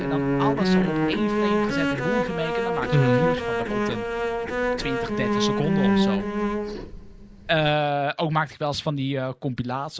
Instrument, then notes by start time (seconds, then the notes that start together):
cello
0.00 C#3
0.59 F#3
0.85 D#3
1.14 G#3
1.69 C#4
1.99 B3
2.26 A#3
2.85 B3
3.37 A#3
3.67 G#3
3.92 A#3
4.49 B3
4.81 A#3
5.08 G#3
5.63 G3
6.19 G#3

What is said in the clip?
En dan alles zo op één frame gezet in Movie Maker. En dan maak ik zo Mhm. een van bijvoorbeeld een 20, 30 seconden of zo. Eh, ook maakte ik wel eens van die eh, compilaties.